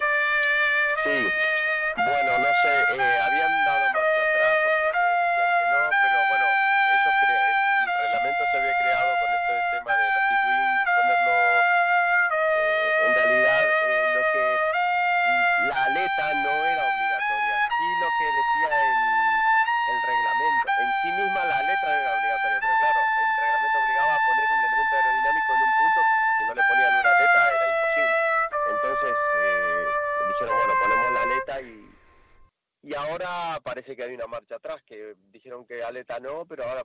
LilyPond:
\new Staff \with { instrumentName = "trumpet" } { \time 4/4 \tempo 4 = 61 d''4 dis''4 f''4 g''4 | dis''4 f''4 g''2 | f''2 g''4 f''4~ | f''8 dis''2~ dis''8 f''4 |
g''4. gis''8 ais''4 a''4 | ais''4 g''2 a''4~ | a''2. g''8 f''8 | e''4 d''2 c''4 | }